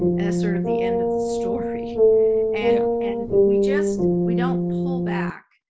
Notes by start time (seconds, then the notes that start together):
0.00 F3
0.64 A#3
1.95 A3
2.62 A#3
3.31 G3
3.98 F3